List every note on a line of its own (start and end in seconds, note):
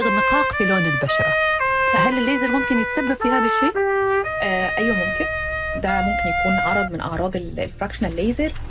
0.00 0.52 C5
0.52 1.05 D5
1.07 1.59 D#5
1.59 2.11 C5
2.11 3.17 B4
3.20 3.73 A4
3.75 4.23 G4
4.23 5.82 D#5
5.87 6.88 F5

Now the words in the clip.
اغمقاق في لون البشرة هل الليزر ممكن يتسبب في هذا الشيء؟ آه أيوه ممكن. ده ممكن يكون عرض من أعراض ال- ال fractional laser